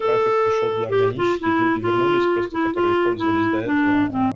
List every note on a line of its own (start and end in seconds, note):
0.00 0.89 A4
0.89 1.11 G4
1.16 1.39 F4
1.39 1.80 E4
1.80 2.48 F4
2.51 2.73 E4
2.73 3.16 F4
3.16 3.61 E4
3.64 4.10 D4
4.10 4.32 C4